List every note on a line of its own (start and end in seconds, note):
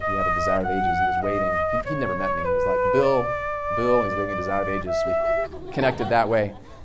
0.00 0.59 D#5
0.62 1.21 F#5
1.21 1.82 D#5
1.85 2.44 C#5
2.44 3.02 B4
3.02 4.84 D5
4.86 5.46 E5